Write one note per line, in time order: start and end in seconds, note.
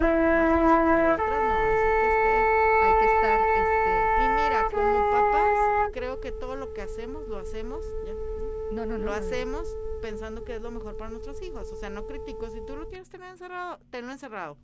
0.00 1.17 E4
1.17 4.70 A4
4.72 5.87 G#4
5.87 12.93 A4